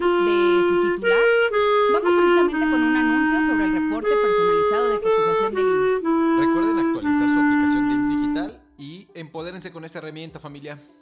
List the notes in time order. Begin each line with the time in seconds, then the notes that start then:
0.00 F4
1.02 A#4
1.50 G#4
2.02 F4
2.50 D#4
4.01 G#4
5.02 A4
5.52 F#4
6.01 E4
7.00 D4